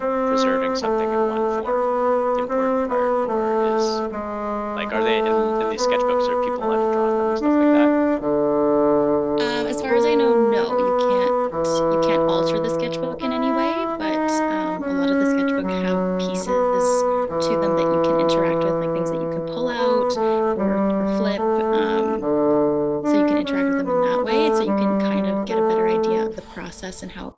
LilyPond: \new Staff \with { instrumentName = "bassoon" } { \time 4/4 \tempo 4 = 73 c'4 a4 b4 c'8 b8 | a4 gis4 a4 b4 | a4 d'4 d2 | ais4 b4 e2 |
e'4 dis'4 cis'4 fis4 | b4 e2. | b8 a8 g4 a4 d4 | d'8 cis'8 b8 a8 g4 a4 | }